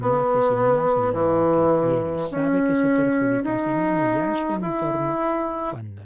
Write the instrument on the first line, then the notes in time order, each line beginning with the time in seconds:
bassoon
0.01 B3
1.13 E3
2.30 C#4
3.44 D#4
4.62 E4